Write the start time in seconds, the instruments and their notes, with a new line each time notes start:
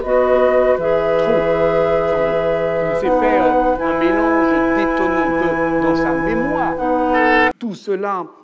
0.00 bassoon B3, clarinet F#4, oboe B4, flute D#5
0.77 bassoon E3, clarinet G#4, flute E5
3.02 bassoon B3, clarinet D#4, flute F#5
3.77 clarinet E4, bassoon E4, flute G#5
5.28 bassoon E3
6.76 bassoon B3, clarinet D#4, flute F#5
7.12 oboe A4